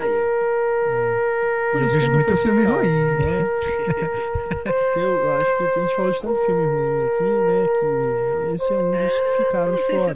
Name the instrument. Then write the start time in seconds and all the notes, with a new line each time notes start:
horn
0.00 A#4
4.65 C5
6.25 A#4
8.59 C5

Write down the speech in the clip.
Aí, ó. é. E eu isso vejo que não muito filme citado, ruim. Né? Eu acho que a gente falou de tanto filme ruim aqui, né? Que esse é um dos que Eu ficaram não sei se é fora.